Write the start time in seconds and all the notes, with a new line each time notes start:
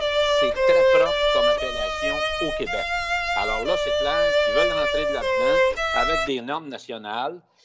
0.00 D5
0.55 C5
1.05 D5
1.57 D#5
2.66 F5
3.65 D5
5.21 C5
5.76 E5